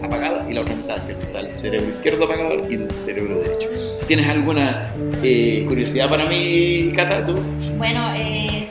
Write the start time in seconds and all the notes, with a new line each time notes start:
0.00 D4
0.81 C#4
1.64 B3
2.04 A3
2.47 G3
3.28 A3
4.10 A2
4.94 D3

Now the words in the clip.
apagada y la otra mitad despierta, o sea, el cerebro izquierdo apagado y el cerebro derecho. ¿Tienes alguna eh, curiosidad para mí, Cata? ¿Tú? Bueno, eh,